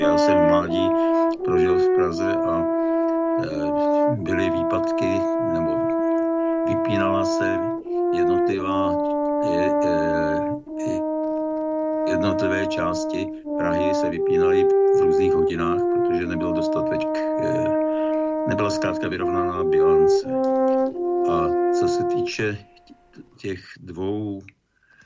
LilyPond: \new Staff \with { instrumentName = "horn" } { \time 4/4 \tempo 4 = 86 d'4 e'4 fis'4 e'4~ | e'4 d'4 e'2~ | e'2.~ e'16 f'8.~ | f'16 d'2. dis'8.~ |
dis'2.~ dis'16 d'8.~ | d'16 g'2 f'4 dis'8.~ | dis'2.~ dis'8 f'8 | g'4 c'4 f'2 | }